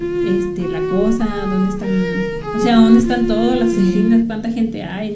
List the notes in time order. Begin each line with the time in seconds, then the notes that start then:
0.00 F4
0.61 F#4
1.19 G#4
1.83 A#4
2.42 G#4
2.72 F#4
3.03 F4